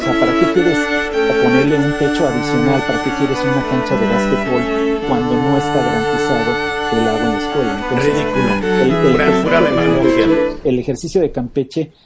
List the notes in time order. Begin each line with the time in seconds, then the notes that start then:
0.00 C#4 E4 A4 E5
0.54 D4 F#5
1.12 A3 C#4 G5
1.67 D4 F#5
2.24 D3
2.78 D4
3.07 C#4
3.33 B3 B4
3.61 A3
3.90 G3 E5
4.43 A3 C#4 A4
5.00 D3 D4 F#5
6.67 D4
7.50 C#4
7.78 B3 B4
8.07 A3
8.33 G3 G#5
8.60 F#3 A4 F#5
8.87 E3 G#4 E5
9.16 F#3 C4 A4
9.43 G#3 B3 B4 D5
9.71 E3 E4 G#4
10.00 A3 E4 C5
10.27 D4 B4